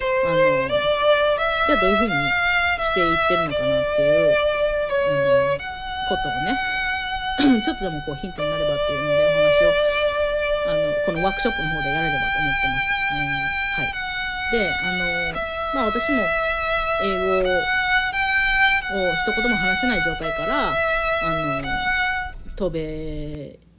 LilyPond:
\new Staff \with { instrumentName = "violin" } { \time 4/4 \tempo 4 = 86 c''4 d''4 e''4 f''4 | e''4 d''2 cis''4 | fis''1 | d''1 |
g''1 | fis''2 e''2~ | e''4 fis''4 g''4 fis''4~ | fis''4 e''2 fis''4 | }